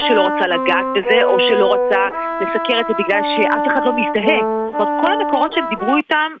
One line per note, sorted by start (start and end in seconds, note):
0.00 0.48 D4
0.48 1.01 C4
1.04 2.09 B3
2.10 3.11 E4
3.11 4.16 D4
4.21 4.72 A3
4.72 5.50 D4
5.51 5.78 E4
5.79 6.00 F#4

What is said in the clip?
שלא רצה לגעת בזה, או שלא רצה לסקר את זה בגלל שאף אחד לא מזדהה. זאת אומרת, כל המקורות שהם דיברו איתם